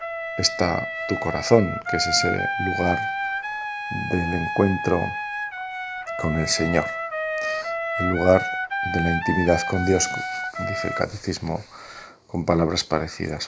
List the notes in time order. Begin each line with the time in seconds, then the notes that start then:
0.00 E5
1.85 F5
2.37 G5
3.42 G#5
5.51 F#5
6.06 E5
7.10 D#5
7.63 E5
8.14 F#5
8.69 G5
9.21 A5
9.47 G5
9.73 F#5
10.54 E5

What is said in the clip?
está tu corazón, que es ese lugar del encuentro con el Señor, el lugar de la intimidad con Dios, dice el catecismo con palabras parecidas.